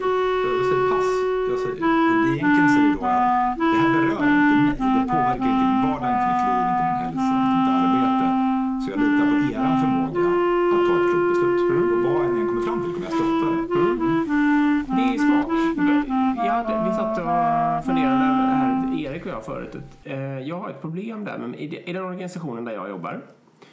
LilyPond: \new Staff \with { instrumentName = "clarinet" } { \time 4/4 \tempo 4 = 101 fis'2. e'4 | d'4 b4 e'4 d'4 | c'8 b8 c'4 b2 | c'2. d'4 |
c'4 f'2.~ | f'2 e'4 f'8 e'8 | d'4 c'8 d'8 e'8 d'8 c'8 ais8 | a4 ais4 c'2 | }